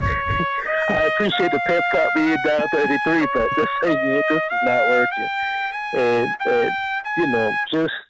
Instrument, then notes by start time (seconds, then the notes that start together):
trumpet
0.00 C#5
0.65 D#5
1.31 F5
2.25 F#5
2.58 G#5
3.20 C#5
3.85 D#5
4.49 F5
5.11 G5
5.72 G#5
6.39 G5
7.04 G#5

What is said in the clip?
I appreciate the pep talk being down 33, but this thing, this is not working. And, and, you know, just,